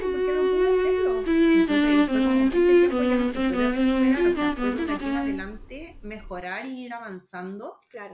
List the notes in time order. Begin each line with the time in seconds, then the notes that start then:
0.00 F#4
1.26 E4
1.67 D4
2.07 C4
2.53 F4
2.90 B3
3.35 C4
3.53 B3
3.73 C4
4.16 F4
4.35 D4
4.56 B3
4.78 E4
4.87 D4
5.00 C#4